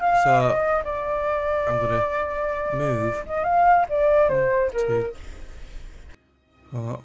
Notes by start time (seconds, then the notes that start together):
0.00 F5
0.40 D#5
0.84 D5
3.25 D#5
3.43 F5
3.89 D5
4.29 C5
4.73 A#4